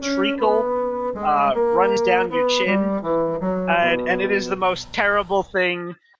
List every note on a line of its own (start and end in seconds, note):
0.00 0.37 C#4
0.37 1.13 B3
1.14 1.52 G#3
1.53 2.29 A#3
2.30 2.65 B3
2.65 3.01 G3
3.01 3.39 E3
3.40 3.78 F#3
3.79 4.55 B2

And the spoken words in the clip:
treacle uh, runs down your chin, and and it is the most terrible thing